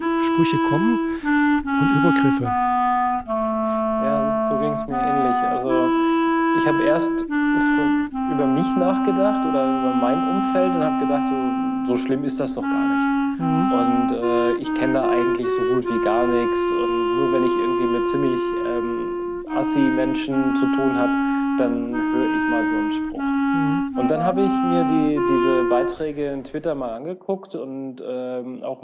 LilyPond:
\new Staff \with { instrumentName = "clarinet" } { \time 4/4 \tempo 4 = 74 e'4. d'8 cis'4 b4 | a2 b4 e'4~ | e'4 d'4 c'2~ | c'2.~ c'8 cis'8~ |
cis'8 c'4 f'8 dis'8 f'8 fis'8 f'8~ | f'1 | dis'4 cis'2 dis'4~ | dis'8 cis'4 c'16 ais16 c'4 f'4 | }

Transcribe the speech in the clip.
Sprüche kommen und Übergriffe. Ja, so ging es mir ähnlich. Also ich habe erst über mich nachgedacht oder über mein Umfeld und habe gedacht, so, so schlimm ist das doch gar nicht. Mhm. Und äh, ich kenne da eigentlich so gut wie gar nichts. Und nur wenn ich irgendwie mit ziemlich ähm, assi-Menschen zu tun habe, dann höre ich mal so einen Spruch. Mhm. Und dann habe ich mir die, diese Beiträge in Twitter mal angeguckt und ähm, auch